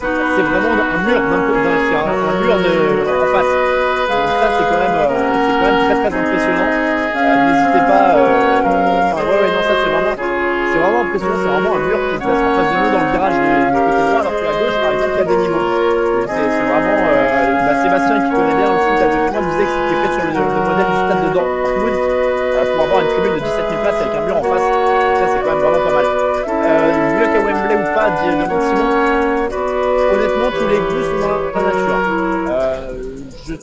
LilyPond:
<<
  \new Staff \with { instrumentName = "flute" } { \time 4/4 \tempo 4 = 59 b'4 cis''2 dis''4 | f''4 fis''4 dis''4 f''4 | fis''8 f''8 dis''4 cis''2 | fis''4 f''4 dis''4 cis''4 |
dis''4 f''4 fis''4 gis''4 | fis''4 dis''2 e''4 | fis''4 d''4 e''4 fis''4~ | fis''4 d''4 cis''2 | }
  \new Staff \with { instrumentName = "oboe" } { \time 4/4 fis'4. gis'8 ais'4 b'4~ | b'4 ais'4 gis'2 | cis''8 ais'8 c''4 gis'4 ais'8 b'8 | cis''4 gis'8 ais'8 c''4 ais'4 |
gis'2 cis''4 b'4 | ais'4 b'2. | cis''4 b'4 a'4. b'8 | cis''4 b'2 ais'4 | }
  \new Staff \with { instrumentName = "clarinet" } { \time 4/4 dis'4 cis'4 fis'2 | gis'4 cis'4 dis'4 cis'4~ | cis'4 gis'8 fis'8 f'4 fis'4 | cis'8 dis'8 f'8 g'8 gis'8 fis'8 f'4 |
dis'4 cis'4. dis'8 f'4 | fis'2. gis'4 | fis'2 e'4 d'4 | cis'4 fis'4 g'4 fis'8 e'8 | }
  \new Staff \with { instrumentName = "bassoon" } { \time 4/4 b4 ais4 fis4 b4 | gis4 ais4 c'4 cis'8 c'8 | ais8 fis8 gis4 cis4 fis8 gis8 | ais8 c'8 cis'4 gis4 ais4 |
c'4 cis'4 ais4 gis4 | fis4 b4. ais8 gis4 | ais4 b4 cis'4 d'4 | ais4 b4 e4 fis4 | }
>>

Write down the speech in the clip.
c'est vraiment un mur d'un, c'est un, mur de, en face. Donc ça, c'est quand même, euh, c'est quand même très très impressionnant. Euh, n'hésitez pas. euh, Enfin, ouais, ouais, non, ça c'est vraiment, c'est vraiment impressionnant. C'est vraiment un mur qui se dresse en face de nous dans le virage du côté droit, alors qu'à gauche, par exemple, il y a des niveaux. Donc c'est, vraiment. bah, Sébastien qui connaît bien le foot à côté de moi me disait que c'était fait sur le, le modèle du stade de Dortmund pour avoir une tribune de 17 000 places avec un mur en face. Donc ça, c'est quand même vraiment pas mal. Mieux qu'à Wembley ou pas, demande Simon. Honnêtement, tous les goûts sont dans la nature. Euh,